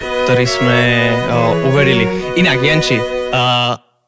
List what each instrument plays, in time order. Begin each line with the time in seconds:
0.00 cello B3, viola F#4, violin B4 D#5
0.43 cello A#3, violin C#5 E5
0.85 cello B3, violin B4 D#5
1.29 cello E3, viola G#4, violin C#5
1.75 cello F#3, viola F#4, violin A#4
2.18 cello B3, violin B4 D#5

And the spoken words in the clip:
ktorý sme uh, uverili. Inak, Janči, uh,